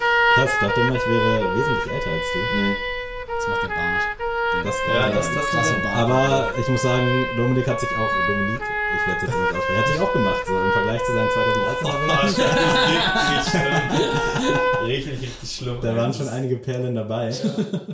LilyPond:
\new Staff \with { instrumentName = "oboe" } { \time 4/4 \tempo 4 = 129 ais'4 gis'8 ais'8 b'4 ais'4 | b'2. ais'4 | gis'4 ais'4 c''4 cis''4~ | cis''4 c''8 ais'8 c''2~ |
c''8 cis''2 gis'4. | ais'8 c''4 b'4 ais'4 b'8~ | b'4. cis''4 b'4. | fis'4 gis'4 ais'4 b'4 | }